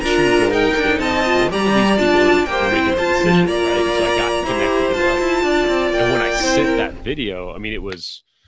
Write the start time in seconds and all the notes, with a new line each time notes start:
0.00 D4 F4 A#4 A#5
0.50 D#4 G5
0.77 D4
0.99 C4 D#5 A5
1.25 F4
1.49 G3 G4 D5 A#5
1.97 D4 F4 A5
2.45 A#3 G4 C5 G5
2.71 C4 E4
2.97 F4 A5
3.23 F3
3.46 A#3 D5 A#5
4.43 E4 G4 C5
4.93 F4 A5
5.19 E4
5.43 D4 D5
5.67 C4
5.90 A#3 G5
6.39 C4 E4 C5
6.65 A#4